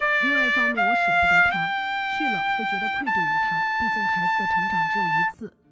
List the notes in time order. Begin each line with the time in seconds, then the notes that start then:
0.00 D5
0.76 F5
1.51 G5
3.05 A5